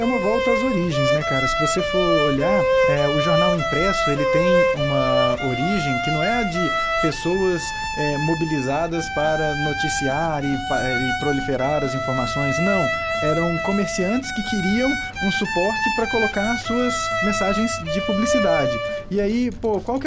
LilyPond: \new Staff \with { instrumentName = "violin" } { \time 4/4 \tempo 4 = 101 c''4. d''8 e''4 d''4 | c''4 d''4 e''4 c''4 | d''4 f''2 e''4 | a''2. g''4~ |
g''4. fis''2 e''8~ | e''1 | fis''4. g''8 a''4 g''8 fis''8 | e''2 d''2 | }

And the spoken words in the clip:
é, uma volta às origens, né, cara? Se você for olhar, é, o jornal impresso, ele tem uma origem que não é a de pessoas é, mobilizadas para noticiar e, é, e, proliferar as informações. Não, eram comerciantes que queriam um suporte para colocar suas mensagens de publicidade. E aí, pô, qual que